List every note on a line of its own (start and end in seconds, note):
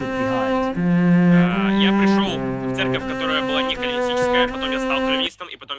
0.00 0.74 C4
0.76 1.51 F3
1.52 2.25 G3
2.25 2.99 C3
2.99 3.74 C4
3.75 4.48 B3
4.48 5.23 C4